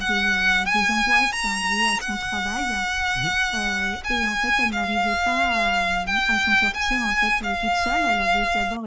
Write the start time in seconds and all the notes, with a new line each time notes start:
0.00 F#5
0.65 G#5
1.32 A#5
2.00 F#5
4.04 G#5
4.71 F5
6.06 G5
6.74 G#5
7.43 F5